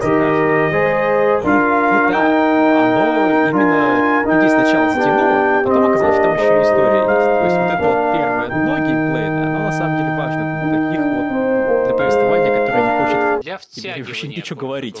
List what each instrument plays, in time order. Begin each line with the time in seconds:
0.00 tuba D#3, trombone G4, horn A#4, trumpet D#5
0.70 tuba G#3, trombone G#4, horn C5
1.41 tuba D4, trombone F4, horn A#4, trumpet F5
2.12 trombone D#4, tuba D#4, trumpet G5
3.52 tuba D4, trombone F4, trumpet G#5
4.24 tuba D#4, trombone D#4, trumpet G5
4.94 tuba B3, trombone D4, horn G4
5.64 trombone C4, tuba C4, trumpet D#5
6.01 tuba A#3, trombone D4
6.36 tuba G#3, trombone D#4, horn C5
6.71 tuba G3
7.05 tuba G#3, trumpet F5
7.40 tuba F3
7.78 tuba A#3, trombone D4, horn A#4
8.48 tuba D#3, trombone D#4, trumpet G5
10.61 tuba D#4
10.95 tuba D4
11.29 tuba C4, horn C5
11.67 tuba A#3
11.98 trumpet F5
12.04 tuba G#3
12.71 tuba A#3, trombone D4, horn A#4
13.07 horn G#4